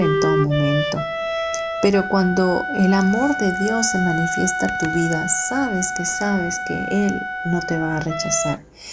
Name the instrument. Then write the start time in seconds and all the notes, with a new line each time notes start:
clarinet
0.00 G4
0.48 D5
0.95 E5
1.92 F#5
8.08 E5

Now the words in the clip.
en todo momento. Pero cuando el amor de Dios se manifiesta en tu vida, sabes que sabes que Él no te va a rechazar